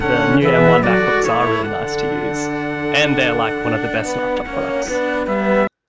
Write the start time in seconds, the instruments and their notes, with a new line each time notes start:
0.00 cello D3 C#4, horn A4, trumpet F#5
0.41 cello E3 B3, horn G#4, trumpet E5
0.80 cello F#3 F#4, horn A4, trumpet D5
1.06 cello G#3
1.24 cello A3 E4, trumpet C#5
1.63 cello D3 D4, trumpet F#5
3.63 cello D4
4.04 cello B3, horn B4
4.46 cello A#3 C#4, horn C#5
4.87 cello B3 D4, horn B4
5.26 cello G3 B3, trumpet E5